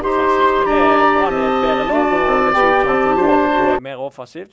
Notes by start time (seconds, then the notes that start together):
0.00 D#4 G4 C5 C6
0.65 D4 D5 A#5
1.24 C4 D#5 A5
1.88 D4 F#4 D5
2.26 C4
2.53 B3 G4 G5
2.85 C4 A5
3.16 D4 C5
3.51 F#4